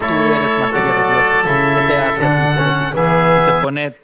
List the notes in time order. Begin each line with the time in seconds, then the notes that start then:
0.00 A3 E4 A4 C#5
0.71 F#3 F#4 D5
1.45 C#3 E4 E5
2.19 D3 D4 F#5
2.57 C#4
2.93 E3 B3 G#4 E5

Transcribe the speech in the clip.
tú eres materia de dioses? ¿Qué te hace a ti ser épico? Y te pone